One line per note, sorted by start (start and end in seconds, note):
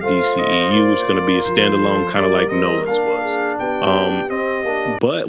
0.00 0.72 A3
0.00 2.16 F4
0.00 1.10 C5
0.00 0.36 F5
0.37 0.71 D#5
0.71 1.44 A#3
0.71 1.43 D5
1.11 1.76 A#4
1.44 2.16 F3
1.44 2.14 C5
1.76 2.12 A4
2.14 2.87 G3
2.14 2.48 A#3
2.14 3.21 A#4
2.14 2.48 D5
2.48 2.84 C4
2.48 2.84 D#5
2.85 3.58 A#3
2.85 4.29 D4
2.85 3.57 F5
3.21 3.57 G#4
3.58 4.29 B3
3.58 4.99 G4
3.58 4.29 G5
4.29 4.63 C4
4.29 4.65 C4
4.29 4.99 D#5
4.63 4.99 A#3
4.63 4.99 D4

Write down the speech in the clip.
DCEU. It's going to be a standalone, kind of like Nolan's was. Um, but